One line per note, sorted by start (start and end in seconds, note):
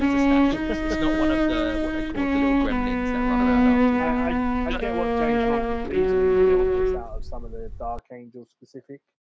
0.00 0.53 C#4
0.53 2.14 D#4
2.15 2.69 C#4
2.69 4.80 B3
4.80 5.87 A#3
5.92 6.99 F#3